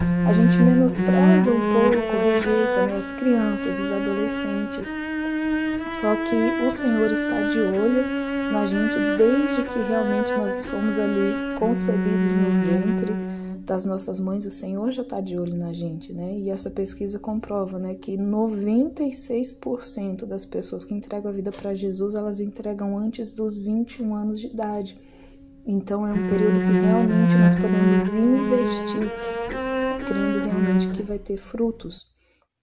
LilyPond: \new Staff \with { instrumentName = "cello" } { \time 4/4 \tempo 4 = 62 f4 fis8 gis8 a8 b8 cis'4~ | cis'4 dis'4 e'4 d'4 | cis'4 d'8 cis'8 b4 cis'4 | fis2 cis'2~ |
cis'1~ | cis'1~ | cis'2. fis4 | f8 fis8 gis4 ais8 c'8 cis'8 fis8 | }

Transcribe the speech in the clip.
a gente menospreza um pouco, rejeita né, as crianças, os adolescentes. Só que o Senhor está de olho na gente desde que realmente nós fomos ali concebidos no ventre das nossas mães, o Senhor já está de olho na gente, né? E essa pesquisa comprova, né, que 96% das pessoas que entregam a vida para Jesus, elas entregam antes dos 21 anos de idade. Então é um período que realmente nós podemos investir crendo realmente que vai ter frutos.